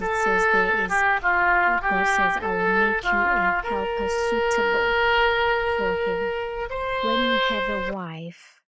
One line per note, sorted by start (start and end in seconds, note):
0.00 0.89 A4
0.89 1.19 G4
1.22 1.81 F4
1.81 2.41 G4
2.41 3.02 A4
3.03 3.63 F4
3.63 6.69 A#4
6.70 7.92 C5